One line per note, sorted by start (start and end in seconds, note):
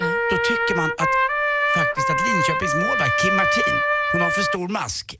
0.00 0.97 A#4
1.00 1.28 C5
1.28 1.93 D5
1.96 2.61 C5
2.61 4.56 D5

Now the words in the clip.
Då tycker man att faktiskt att Linköpings målvakt Kim Martin hon har för stor mask.